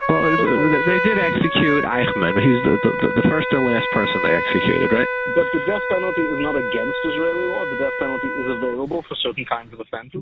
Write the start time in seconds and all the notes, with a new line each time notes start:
0.00 C#5
0.46 B4
1.41 C#5
1.90 B4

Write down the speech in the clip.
Well, they- did execute Eichmann. He's the, the the first and last person they executed, right? But the death penalty is not against Israeli law. The death penalty is available for certain kinds of offenses.